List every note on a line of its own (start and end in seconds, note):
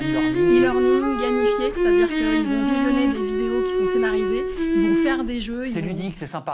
0.00 0.34 D#4
0.34 0.69 F4
0.69 1.01 F#4
1.01 1.71 G#4
1.76 2.09 F4
2.09 2.44 D#4
2.44 3.14 C#4
3.15 4.56 F#4
4.57 5.27 E4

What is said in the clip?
e-learning. E-learning gamifié, c'est-à-dire qu'ils vont visionner des vidéos qui sont scénarisées, ils vont faire des jeux. C'est vont- ludique, c'est sympa.